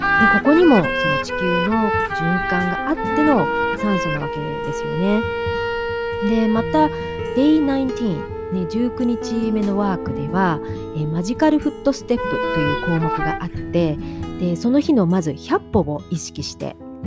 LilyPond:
\new Staff \with { instrumentName = "oboe" } { \time 4/4 \tempo 4 = 143 g'4 a'8 b'8 c''4 b'4 | a'4 g'2 a'4 | ais'4 c''4 ais'2~ | ais'1~ |
ais'2.~ ais'8. a'16~ | a'1~ | a'1~ | a'4 b'2 a'8 g'8 | }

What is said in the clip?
ね、ここにもその地球の循環があっての酸素なわけですよね。でまた Day19 ね、19日目のワークでは、え、マジカルフットステップという項目があって その日のまず100歩を意識して